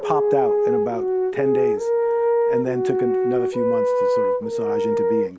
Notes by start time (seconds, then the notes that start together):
0.00 G#4
0.89 F#4
1.33 G#4
1.76 A#4
2.65 F#4
3.53 B4
4.42 A#4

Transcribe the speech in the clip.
popped out in about 10 days and then took another few months to sort of massage into being.